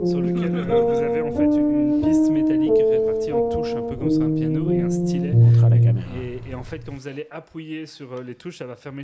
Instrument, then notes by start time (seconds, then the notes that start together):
tuba
0.00 F3
0.68 A#3
1.35 D4
2.02 D#4
2.66 A3
3.31 A#3
4.01 D#3
4.65 F3
5.30 A#2